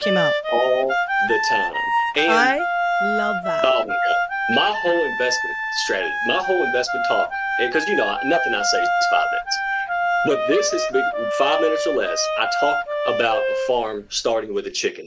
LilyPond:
\new Staff \with { instrumentName = "clarinet" } { \time 4/4 \tempo 4 = 140 d''4 dis''4 f''8 g''8 a''4 | ais''4 g''4 f''2 | e''4 f''4 g''4 a''4~ | a''2 gis''4 g''4 |
f''4 g''4 gis''4 g''4 | f''2 g''4 f''4 | dis''8 d''8 dis''8 f''8 d''2 | dis''4 f''4 d''4 c''4 | }